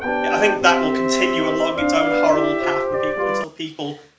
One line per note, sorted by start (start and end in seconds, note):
0.00 0.59 B3
0.00 0.61 D4
0.00 1.74 G4
0.00 0.57 G5
0.61 1.75 C4
0.61 2.04 C4
0.61 1.76 E5
1.74 2.33 D4
1.74 2.59 D5
1.74 2.30 F5
2.04 2.32 B3
2.30 2.61 E4
2.30 3.17 G4
2.30 2.87 E5
2.59 2.90 F4
2.59 3.17 C5
2.90 3.16 G4
2.90 3.44 D5
3.16 3.44 G3
3.16 3.44 F4
3.16 3.44 B4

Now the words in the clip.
I think that will continue along its own horrible path pe- until people